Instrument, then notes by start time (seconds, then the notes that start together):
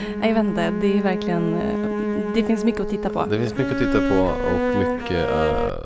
cello
0.00 G#3
3.55 C#4
4.27 B3
5.00 A#3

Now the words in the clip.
jag vet inte, det är verkligen, eh, det finns mycket att titta på. Det finns mycket att titta på och mycket, eh,